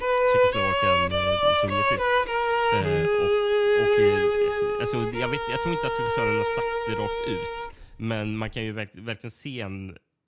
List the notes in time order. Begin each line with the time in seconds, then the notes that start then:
0.00 B4
0.52 C#5
1.10 D5
1.69 C#5
1.97 B4
2.26 A#4
2.83 G#4
5.13 A#4